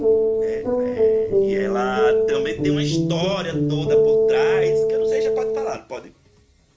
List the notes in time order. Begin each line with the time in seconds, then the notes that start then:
0.00 A3
0.64 B3
0.96 A3
1.31 G3
1.94 A3
2.58 D3
2.90 E3
3.20 F#3
3.52 D3
3.84 A3